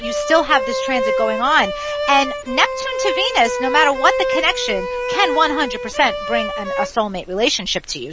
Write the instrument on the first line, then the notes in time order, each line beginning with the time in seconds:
violin
0.00 D5
0.47 C5
1.43 D5
2.45 C5
3.42 B4
3.94 C5
4.43 B4
5.92 D5
6.64 C#5